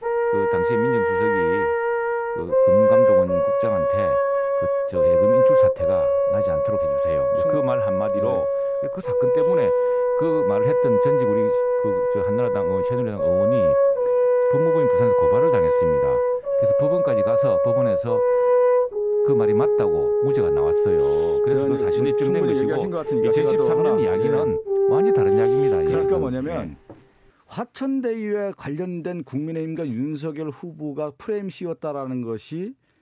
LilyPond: \new Staff \with { instrumentName = "horn" } { \time 4/4 \tempo 4 = 73 ais'2. c''4 | cis''2 c''4 cis''4~ | cis''2. b'4~ | b'1 |
cis''4 b'2. | cis''2 b'4 gis'4~ | gis'1 | a'2 g'2 | }